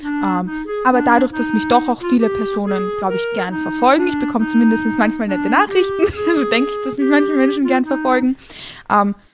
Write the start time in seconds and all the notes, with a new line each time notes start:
0.00 D4
0.43 D#4
0.65 G#4
0.90 D4
1.29 D#4
2.00 F4
2.17 G4
2.63 G#4
3.05 A#4
3.47 D#4
3.94 D4
4.36 D#4
5.24 D4
5.67 G4
6.13 G#4
6.97 G4
7.61 F4
7.81 D#4